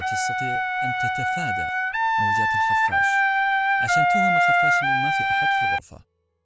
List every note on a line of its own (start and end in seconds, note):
0.00 1.93 F#5
1.93 2.89 A5
2.91 3.88 G5
3.88 4.82 F5
4.82 5.78 G5